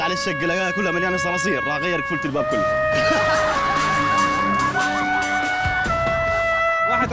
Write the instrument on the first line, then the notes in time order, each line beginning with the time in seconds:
trumpet
0.00 C#5
2.36 D#5
3.53 C#5
4.73 F#5
5.88 E5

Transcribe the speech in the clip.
على الشقة لقاها كلها مليانة صراصير راح غير قفلت الباب كله. واحد